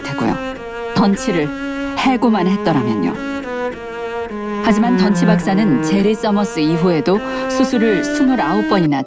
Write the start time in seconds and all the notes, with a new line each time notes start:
0.00 C#4
0.30 C4
0.56 A#3
1.16 C4
1.42 C#4
2.01 G#3
3.15 C#4
3.43 B3
3.73 A#3
4.29 G#3
4.84 F#3
5.12 F3
5.41 D#3
6.00 A#3
7.17 C4
7.72 D4
8.28 D#4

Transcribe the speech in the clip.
테고요. 던치를 해고만 했더라면요. 하지만 던치 박사는 제리 서머스 이후에도 수술을 29번이나